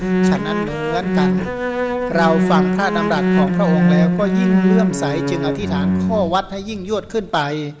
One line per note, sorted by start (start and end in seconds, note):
0.00 0.35 F#3
0.37 0.67 G#3
0.67 1.02 A#3
1.03 1.38 F#3
1.44 2.12 B3
2.12 2.78 F#3
2.78 3.12 G#3
3.12 3.47 F#3
3.48 4.18 F3
4.21 4.90 F#3
4.90 5.59 C#3
5.60 6.29 F#2